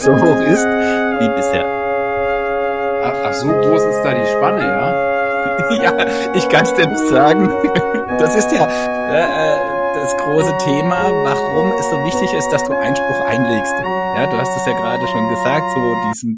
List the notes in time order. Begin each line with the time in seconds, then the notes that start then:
0.00 C4 G#4 D#5 G#5
0.56 F#5
1.12 C#4 C#5 F5
3.45 G#3 C5 D#5
4.60 C#4 C#5 F5
5.77 A#3 C#4 F#5
6.33 B4
6.89 D#4 F#4 A#4
7.48 C#4
8.07 B3 D#5 G#5
9.21 C#4 F4 C#5
10.37 F#3 F#4 A#5
10.98 G#3
11.50 A#3
12.11 B3
12.68 C#4 F4 G#5
13.82 F#3 F#4 A#5
15.01 F4